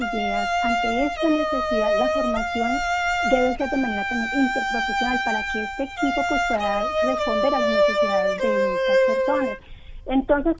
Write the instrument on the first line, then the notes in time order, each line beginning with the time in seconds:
violin
0.00 F5
1.16 D#5
2.36 F5
3.59 G5
5.96 F5
6.59 D#5
7.18 D5
8.38 C5